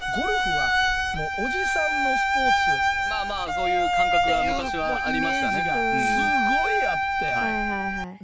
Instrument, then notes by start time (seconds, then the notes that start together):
violin
0.00 F#5
1.15 G5
3.47 F5
4.62 G5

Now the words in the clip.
ゴルフはもうおじさんのスポーツ。まあまあそういう感覚っていうが昔はありましたね。もうイメージがうん。すごいあって、はい。はいはいはい。